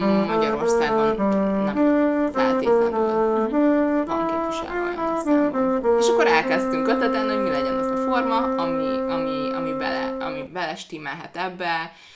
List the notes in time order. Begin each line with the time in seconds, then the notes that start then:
0.00 G3
0.27 A3
0.60 A#3
0.86 A3
1.17 G3
1.73 D4
2.34 C4
2.64 A#3
2.90 A3
3.50 D4
4.06 E4
4.68 F4
4.96 E4
5.24 D4
5.52 C4
5.82 A#3
6.41 C4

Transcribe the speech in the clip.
Magyarországon nem feltétlenül uh-huh. van képviselve olyan nagy számban. És akkor elkezdtünk ötletelni, hogy mi legyen az a forma, ami, ami, ami, bele, ami belestimmelhet ebbe,